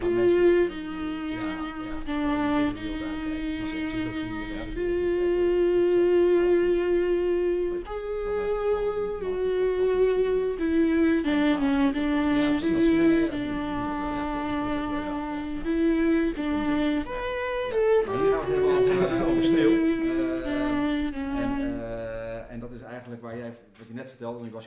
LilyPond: \new Staff \with { instrumentName = "viola" } { \time 4/4 \tempo 4 = 88 f'4 dis'2 d'4 | dis'2. f'4~ | f'2.~ f'8 gis'8~ | gis'4. fis'2 e'8~ |
e'8 d'8 cis'8 d'4 e'4 d'8~ | d'2. e'4 | d'4 b'4 a'8 g'8 fis'4 | e'2 d'4 cis'4 | }